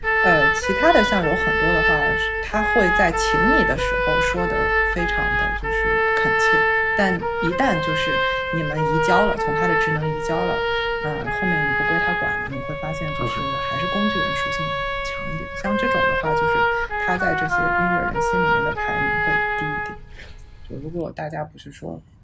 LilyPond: \new Staff \with { instrumentName = "oboe" } { \time 4/4 \tempo 4 = 96 a'4 b'4 a'2 | gis'4 a'4 b'4 a'4 | gis'4 a'2~ a'8 ais'8 | c''2 ais'4 a'4 |
ais'2 gis'2 | cis''1~ | cis''4 c''4 ais'4 gis'8 fis'8 | f'4 ais'4 gis'2 | }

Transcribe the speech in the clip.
呃，其他的像有很多的话，他会在请你的时候说的非常的就是恳切，但一旦就是你们移交了，从他的职能移交了，嗯，后面你不归他管了，你会发现就是还是工具人属性强一点。像这种的话，就是他在这些音乐人心里面的排名会低一点。如果大家不是说